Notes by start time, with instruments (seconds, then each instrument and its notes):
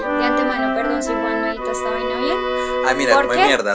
0.00 bassoon B3, clarinet D4, oboe G4, flute D5
0.52 clarinet C4, bassoon C4, flute E5
0.79 clarinet D4
1.03 clarinet E4, oboe A4
1.55 bassoon B3, clarinet F#4, oboe B4, flute D#5